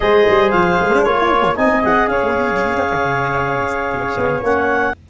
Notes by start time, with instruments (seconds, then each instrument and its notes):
0.00 tuba G#3, trombone G#4, flute C5, clarinet D#5
0.28 tuba G3
0.51 tuba F3, clarinet F5
0.80 tuba G#3
1.02 tuba A#3, trombone F4, clarinet C#5, flute C#5
1.55 tuba C4, trombone D#4, flute D#5, clarinet G#5
1.82 trombone G#4, clarinet F#5
2.07 tuba C#4, flute C#5, clarinet F5
4.16 tuba B3
4.42 tuba A#3, trombone C#4, clarinet F#5